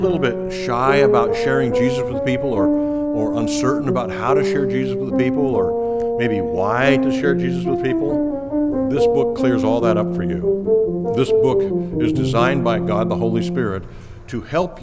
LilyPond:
\new Staff \with { instrumentName = "tuba" } { \time 4/4 \tempo 4 = 141 fis2 gis4 ais4 | b4 cis'4 d'2~ | d'4 fis4 g2 | c'4 ais2. |
c'4 f4 f'8 e'8 d'8 cis'8 | d'8 c'8 ais4 c'4 f4~ | f8 g8 a8 f8 ais8 a8 g8 f8 | dis8 c8 f2. | }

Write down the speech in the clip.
little bit shy about sharing Jesus with people or, or uncertain about how to share Jesus with people or maybe why to share Jesus with people, this book clears all that up for you. This book is designed by God the Holy Spirit to help